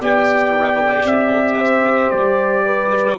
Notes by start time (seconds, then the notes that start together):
0.00 B3 G4 D5 G5
1.04 C4 E5
1.58 C5
2.10 G3 D5
2.65 B4